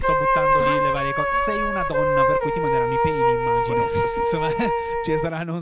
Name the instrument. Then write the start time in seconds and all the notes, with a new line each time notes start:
flute
0.02 C5
0.95 C#5
1.92 C5
2.40 A#4